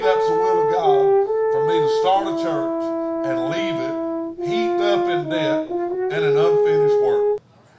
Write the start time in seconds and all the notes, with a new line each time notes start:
0.00 A4
0.83 G4
1.25 A4
2.15 E4
4.37 F4
5.23 D#4
5.69 F4
5.90 F#4
6.11 G#4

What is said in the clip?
that's the will of God for me to start a church and leave it heaped up in debt and an unfinished work.